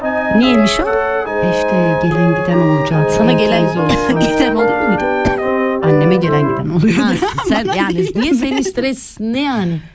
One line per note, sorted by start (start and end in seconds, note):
0.00 0.43 C4
0.00 0.42 D#4
0.00 0.41 D#5
0.00 0.42 G#5
0.42 0.87 C#4
0.42 0.84 G#4
0.42 1.27 C#5
0.42 0.83 E5
0.85 1.28 A3
0.85 1.25 A4
0.85 1.25 F#5
1.25 2.08 G#3
1.25 2.08 D#4
1.25 2.10 C5
1.25 2.49 G#5
2.08 2.50 F3
2.08 2.50 G#4
2.08 2.93 C#5
2.49 2.91 D#3
2.49 2.92 G4
2.49 2.91 A#5
2.91 3.75 G#3
2.91 3.76 D#4
2.91 3.75 C5
2.91 4.15 G#5
3.75 4.16 D4
3.75 4.14 F4
3.75 4.77 A#4
4.14 4.55 D#4
4.14 4.56 D#4
4.14 4.57 G5
4.56 4.97 A#3
4.56 5.40 D4
4.56 4.98 F5
4.77 4.97 G#4
4.97 5.41 B3
4.97 6.00 G4
4.97 5.37 G5
5.37 5.82 C4
5.37 5.78 D#5
5.81 6.24 G3
5.81 6.25 B3
5.81 6.22 D5
6.02 6.22 F4
6.22 6.44 A3
6.22 6.43 C4
6.22 6.64 E4
6.22 6.64 C5
6.43 6.65 G3
6.43 6.63 E4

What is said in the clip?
Niyeymiş o? E işte gelen giden olacak. Sana gelen olsun. giden oluyor muydu? Anneme gelen giden oluyordu. Ha, sen yani niye senin stres ne yani?